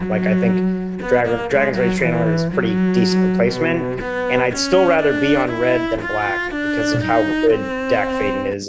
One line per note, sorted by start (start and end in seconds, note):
0.00 0.99 F#3
1.02 1.25 B3
1.25 1.50 A#3
1.52 1.74 G#3
1.74 1.99 F#3
2.01 2.51 E3
2.52 3.47 F#3
3.47 3.97 B2
4.01 4.51 B3
4.52 4.99 C#4
4.99 5.48 D4
5.48 5.98 E4
6.02 6.51 F4
6.51 7.00 D4
7.00 7.50 D#4
7.50 8.50 C4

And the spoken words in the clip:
Like I think Dragon, Dragon's Rage Channeler is a pretty decent replacement. And I'd still rather be on red than black because of how good Dack Fayden is